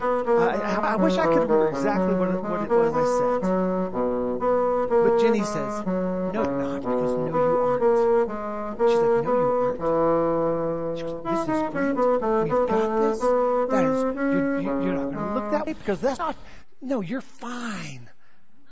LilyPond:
\new Staff \with { instrumentName = "bassoon" } { \time 4/4 \tempo 4 = 123 b8 ais8 gis4 fis8 e8 dis8 cis8 | fis4 gis8 ais8 b4 fis4 | b,4 b4 ais4 gis4 | fis4 cis4 b,4 b4 |
ais4 gis4 ais4 b4 | e2. e'8 dis'8 | cis'8 b8 a8 b8 a4 b4 | c'4 cis'4 cis4 gis4 | }